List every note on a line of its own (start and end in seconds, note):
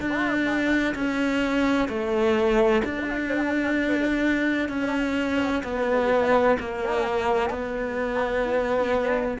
0.00 0.94 D4
0.94 1.88 C#4
1.88 2.82 A3
2.84 4.68 D4
4.68 5.62 C#4
5.63 6.57 B3
6.59 7.50 A#3
7.50 9.37 B3